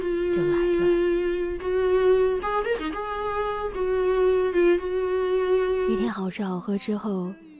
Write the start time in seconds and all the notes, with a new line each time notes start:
0.00 F4
1.60 F#4
2.42 G#4
2.65 A#4
2.79 D#4
2.93 G#4
3.74 F#4
4.53 F4
4.78 F#4